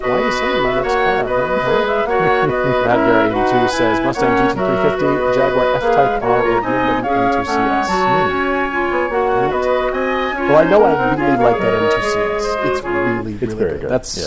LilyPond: <<
  \new Staff \with { instrumentName = "flute" } { \time 4/4 \tempo 4 = 145 dis''4. e''8 fis''4 dis''4~ | dis''8 e''8 fis''4 dis''4 e''4 | fis''4 gis''4 fis''4 e''4 | dis''2 f''4 fis''8 ais''8 |
gis''4 f''4 fis''4 a''4 | gis''2 fis''4 dis''4 | gis''2 fis''4 f''4 | dis''2. cis''4 | }
  \new Staff \with { instrumentName = "oboe" } { \time 4/4 b'2 cis''4 b'4~ | b'4 cis''4 b'4 ais'4 | b'2 cis''4 ais'4 | b'2. cis''4 |
dis''4 cis''2.~ | cis''2. b'4 | dis''4 cis''8 c''8 ais'4 gis'8 cis''8~ | cis''2 c''4 gis'4 | }
  \new Staff \with { instrumentName = "clarinet" } { \time 4/4 fis'1 | gis'4 fis'2 e'4 | fis'4 e'4 cis'4 fis'4~ | fis'2 gis'4 fis'8 f'8 |
dis'4 gis'4 cis'4 fis'4~ | fis'4 f'4 fis'2~ | fis'4 f'8 dis'8 cis'8 dis'8 f'8 fis'16 gis'16 | ais'4 gis'4. fis'8 f'4 | }
  \new Staff \with { instrumentName = "bassoon" } { \time 4/4 b,4 b4 ais4 b4 | ais8 gis8 ais4 b4 cis'4 | dis'4 e'4 ais4 fis4 | b2 ais8 gis8 ais4 |
c'4 cis'4 a8 gis8 fis4 | cis'4. b8 ais4 b4 | c'4 cis'4 ais8 c'8 cis'8 ais8 | fis8 dis8 gis2 cis4 | }
>>